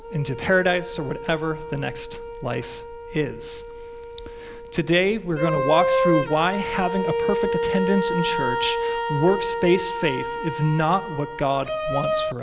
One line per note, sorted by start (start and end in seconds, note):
0.00 5.36 A#4
5.36 6.25 C5
6.25 11.63 A#4
11.65 12.32 D#5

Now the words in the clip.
into paradise or whatever the next life is. Today, we're going to walk through why having a perfect attendance in church, works based faith, is not what God wants for